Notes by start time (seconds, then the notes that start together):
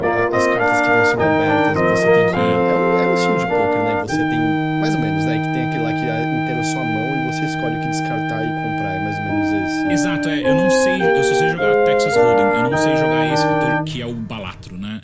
0.00 A#3 F4 D5
0.31 C4 D#5
0.58 D4 A#4 F5
1.18 D#3 D#4 G5
1.47 D4
1.73 F3 C4 D#5
2.03 A#3
2.33 C4 A4 F5
3.48 A#3 D4 A#4
4.05 D#3 D#4 G5
9.28 D#4
9.84 D4
10.41 C4 C5 G#5
10.98 A#3 G4 G5
11.56 G#3 C5 F5
12.12 A#3 D4 A#4
12.70 D#3 D#4 G5
13.28 D4